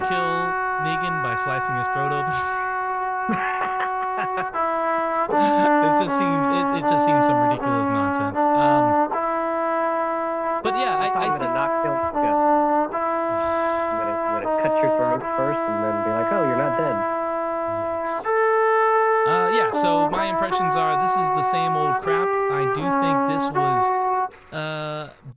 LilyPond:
\new Staff \with { instrumentName = "trombone" } { \time 4/4 \tempo 4 = 79 fis'1~ | fis'2 e'4 d'4 | cis'4 d'4 cis'4 d'4 | e'2 fis'4 e'4 |
d'4 e'2 dis'4 | e'1 | a'2 d'8 e'8 fis'4~ | fis'4 g'4 cis'4 fis'4 | }